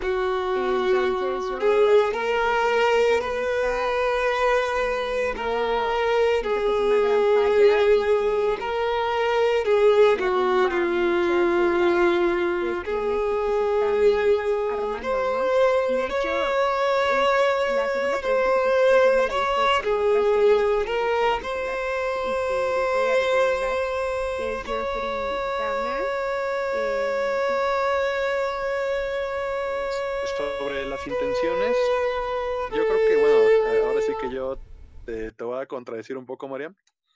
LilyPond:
\new Staff \with { instrumentName = "violin" } { \time 4/4 \tempo 4 = 56 fis'4. gis'8 ais'4 b'4~ | b'4 ais'4 gis'2 | ais'4 gis'8 fis'8 f'2 | gis'2 c''4 cis''4~ |
cis''4 c''4 cis''8 gis'4 ais'8 | c''2. cis''4~ | cis''1~ | cis''4 b'4. a'4. | }